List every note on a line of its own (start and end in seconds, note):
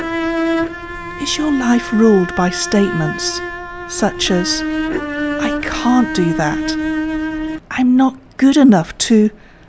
0.00 0.66 E4
0.67 4.26 F4
4.26 4.92 D#4
4.96 5.60 D4
5.60 7.58 D#4